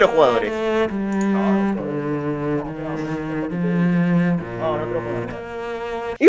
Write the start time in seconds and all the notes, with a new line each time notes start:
0.01 A#3
0.45 A3
0.89 G3
1.78 D3
2.65 D#3
3.50 F3
4.40 A#2
5.30 A#3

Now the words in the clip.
los jugadores? No, no, no. No, mira, mejor te digo. Pues. No, no trabajo una mierda. ¿Y